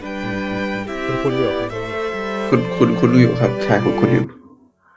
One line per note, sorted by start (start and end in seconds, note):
0.00 0.87 G3
0.00 0.85 D4
0.00 0.84 B4
0.00 0.87 G5
0.84 1.28 C4
0.84 1.71 E4
0.84 1.69 G4
0.84 1.29 E5
1.28 1.70 B3
1.28 1.68 D5
1.68 2.12 A3
1.68 3.42 A4
1.68 3.39 C5
1.68 2.53 E5
2.13 2.53 G3
2.53 3.37 F3
2.53 4.24 D5
3.39 4.24 G3
3.39 3.80 G4
3.39 3.81 B4
3.80 4.22 F4
3.80 4.24 A4